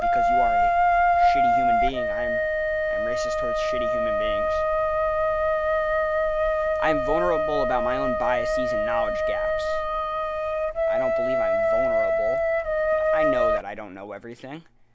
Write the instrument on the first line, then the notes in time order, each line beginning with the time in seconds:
flute
0.00 F5
1.92 D#5
10.74 E5
12.64 D#5